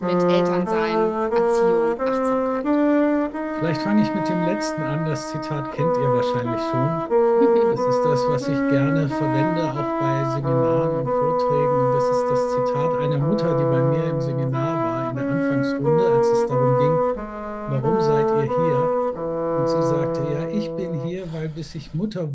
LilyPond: \new Staff \with { instrumentName = "bassoon" } { \time 4/4 \tempo 4 = 91 f4 a4 ais4 c'4 | d'4 dis'2.~ | dis'8. b4 e'4 ais4 b16~ | b8. cis'4 dis'4 e'4 e16~ |
e8. b2.~ b16 | e2 e'4 cis'4 | ais4 b4 gis4 a4 | b4 e2. | }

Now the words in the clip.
mit Elternsein, Erziehung, Achtsamkeit. Vielleicht fange ich mit dem letzten an. Das Zitat kennt ihr wahrscheinlich schon. Das ist das, was ich gerne verwende, auch bei Seminaren und Vorträgen. Und das ist das Zitat einer Mutter, die bei mir im Seminar war, in der Anfangsrunde, als es darum ging, warum seid ihr hier? Und sie sagte, ja, ich bin hier, weil bis ich Mutter